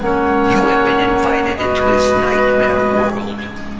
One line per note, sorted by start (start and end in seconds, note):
0.00 1.57 A#3
0.00 1.56 C#4
0.00 1.58 C#5
0.00 1.56 F#5
1.56 3.10 B3
1.56 3.10 F#4
1.56 3.10 B4
1.56 3.10 D#5